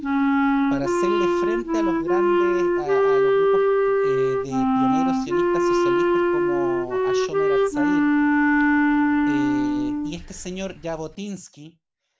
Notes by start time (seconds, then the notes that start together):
0.00 C#4
0.81 F4
1.64 E4
2.03 F4
2.85 G4
4.46 C4
5.27 F4
6.86 F#4
7.30 G4
7.71 D4